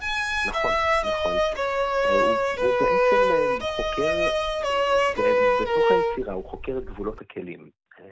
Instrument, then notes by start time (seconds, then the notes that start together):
violin
0.00 G#5
0.53 E5
1.03 D#5
1.55 C#5
2.57 B4
3.60 D#5
4.63 C#5
5.16 B4
5.65 A#4